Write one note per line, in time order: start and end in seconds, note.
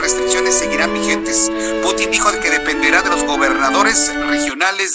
0.00 0.62 B3
0.00 0.59 F#4
0.00 1.22 B4
0.00 1.20 D5
0.59 1.21 G#3
0.59 2.39 E4
1.21 2.41 A3
1.21 4.50 A4
1.21 2.12 C#5
2.12 2.72 F#5
2.42 2.71 D4
2.42 2.73 D4
2.71 3.01 C#4
2.71 3.03 E4
2.71 3.31 A5
3.01 3.29 B3
3.01 3.33 D4
3.29 3.60 C#4
3.29 3.62 E4
3.29 3.90 G5
3.61 3.91 A3
3.61 3.92 C#4
3.90 4.50 D4
3.90 4.50 F#5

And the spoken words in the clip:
restricciones seguirán vigentes. Putin dijo que dependerá de los gobernadores regionales